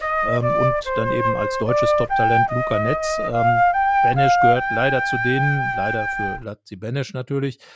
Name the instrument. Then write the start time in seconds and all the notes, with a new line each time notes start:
flute
0.00 D#5
0.41 D5
0.84 C5
1.65 D5
2.09 G5
2.48 D#5
3.31 F5
3.72 G5
4.15 F5
4.54 G5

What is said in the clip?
ähm, und dann eben als deutsches Top-Talent Luca Netz. Ähm, Benesch gehört leider zu denen, leider für Lazzi Benesch natürlich